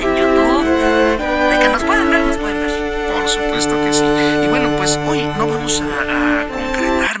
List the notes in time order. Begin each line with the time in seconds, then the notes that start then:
0.00 C4 E4 G4 E5
0.59 A3 C5 F#5
1.17 B3 D4 B4 G5
1.77 C#4 E4 A4 E5
2.36 D4 F#5
3.54 D3
5.92 D4
6.49 C4 A5
6.77 E4 G4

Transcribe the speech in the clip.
en YouTube. De que nos pueden ver, nos pueden ver. Por supuesto que sí. Y bueno, pues hoy no vamos a, concretar